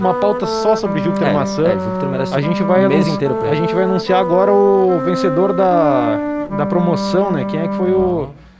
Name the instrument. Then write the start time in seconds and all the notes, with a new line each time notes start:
bassoon
0.00 B3
0.41 A3
0.83 G3
1.63 F#3
2.41 G3
3.22 A3
4.05 B3
4.86 C4
5.68 D4
6.49 G3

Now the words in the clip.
uma pauta só sobre Júpiter é, Maçã. é, Júpiter merece A gente vai um mês inteiro pra A ele. gente vai anunciar agora o vencedor da, da promoção, né? Quem é que foi o,